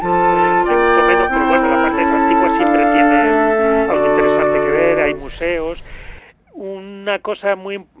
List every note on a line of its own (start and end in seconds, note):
0.00 0.66 F3
0.00 1.29 F4
0.00 0.64 A4
0.00 0.65 A5
0.64 1.28 A#3
0.64 1.29 D5
0.64 1.95 G5
1.28 1.91 C4
1.28 2.90 E4
1.28 1.61 C5
1.61 1.91 A#4
1.91 2.55 C#4
1.91 5.14 A4
1.91 2.58 A5
2.58 3.21 D4
2.58 3.23 F5
2.90 3.55 D4
3.21 3.85 A3
3.21 3.87 E5
3.57 3.89 C#4
3.87 5.16 D3
3.87 5.18 F#4
3.87 5.17 D5